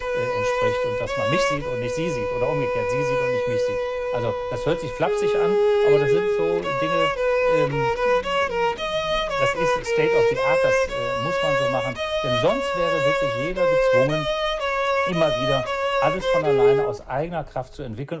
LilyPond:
\new Staff \with { instrumentName = "violin" } { \time 4/4 \tempo 4 = 113 b'2 cis''4 b'4~ | b'1~ | b'4. gis'2~ gis'8~ | gis'8 cis''4 b'4 ais'8 b'8 cis''8 |
ais'8 dis''4 cis''8 b'8 ais'4 c''8~ | c''8 cis''2 dis''4 cis''8~ | cis''4. c''4 dis''4 cis''8~ | cis''8 dis''4 cis''4 c''8 gis'4 | }